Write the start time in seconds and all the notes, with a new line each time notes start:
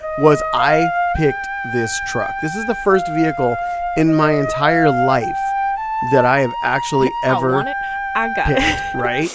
0.00 D#5
0.57 F5
1.14 G5
2.89 F5
4.05 D#5
4.61 F5
5.20 G5
5.76 A5
6.34 A#5
7.51 G5